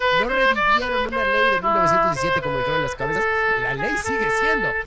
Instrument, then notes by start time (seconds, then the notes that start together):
oboe
0.00 B4
0.28 C5
0.55 D5
0.80 B4
1.11 C5
1.62 E4
2.15 C5
2.41 B4
2.99 A4
3.77 G#4
4.04 A4